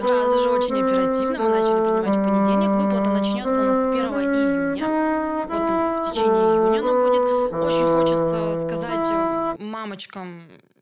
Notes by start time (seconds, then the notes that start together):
0.00 B3
0.68 C4
1.37 A3
2.04 G3
3.42 C4
4.09 C#4
4.79 D#4
5.48 E4
6.14 A3
6.80 B3
7.51 E3
8.87 E4